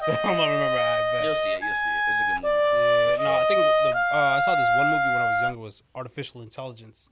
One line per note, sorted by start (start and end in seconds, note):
0.00 1.58 D#5
1.60 2.39 G#5
2.42 3.17 D5
3.17 3.93 D#5
3.93 5.51 F5